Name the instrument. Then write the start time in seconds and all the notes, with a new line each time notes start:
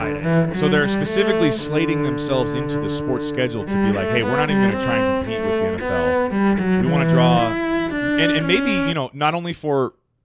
cello
0.00 D3
0.22 E3
0.53 F#3
0.80 G3
1.05 A3
1.59 D3
3.67 G3
3.97 A3
4.21 B3
4.47 G3
4.72 C4
5.25 A3
5.80 B3
6.30 G3
6.58 F#3
6.84 E3
7.38 E4
7.90 D4
8.41 C#4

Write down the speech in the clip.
Friday. So they're specifically slating themselves into the sports schedule to be like, hey, we're not even going to try and compete with the NFL. We want to draw, and and maybe you know not only for